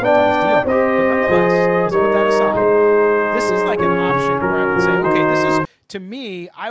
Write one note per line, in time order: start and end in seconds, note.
0.00 0.62 B3
0.00 0.65 D4
0.00 0.65 D5
0.00 0.66 G5
0.65 1.27 C4
0.65 1.30 G4
0.65 1.90 C5
0.65 1.90 D#5
1.28 1.89 F3
1.28 1.93 G#4
1.89 2.52 G3
1.89 3.78 D#4
1.89 2.54 A#4
1.89 2.53 C#5
2.54 3.46 G#3
2.54 4.42 G#4
2.54 3.77 C5
3.46 3.77 F#3
3.77 4.08 F3
3.77 5.01 C#4
3.77 4.39 C#5
4.08 4.40 C#3
4.41 4.72 F#3
4.41 5.65 F#4
4.41 5.03 A#4
4.74 5.02 F3
5.01 5.64 D#3
5.01 5.64 D#4
5.01 5.65 C5